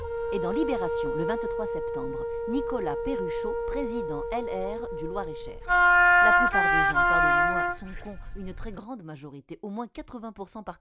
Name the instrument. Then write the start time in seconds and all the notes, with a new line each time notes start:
oboe
0.00 A#4
5.66 F4
6.52 G4
6.94 F4